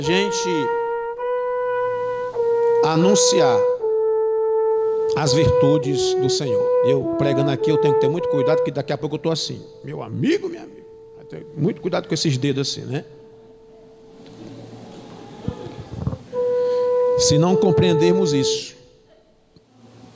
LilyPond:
\new Staff \with { instrumentName = "horn" } { \time 4/4 \tempo 4 = 103 ais'2 b'2 | ais'4 b'4. a'4.~ | a'4 b'4 fis'4 b'4 | e'4 a'4 b'4 a'4~ |
a'1~ | a'1~ | a'1 | b'2 a'2 | }